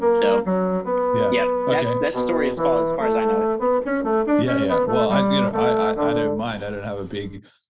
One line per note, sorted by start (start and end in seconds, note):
0.00 0.43 A#3
0.45 0.84 F#3
0.84 2.11 B3
2.13 2.55 B2
2.56 2.99 E3
2.99 3.58 A3
3.58 3.80 B3
3.85 4.03 C#4
4.03 4.25 A3
4.26 4.45 D4
4.45 4.66 C#4
4.69 4.86 B3
4.86 5.08 A3
5.08 5.51 G3
5.52 5.95 A3
5.96 6.38 D3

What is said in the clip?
So yeah, yep, okay. that's that's story as far as far as I know it. Yeah, yeah. Well, I you know I, I I don't mind. I don't have a big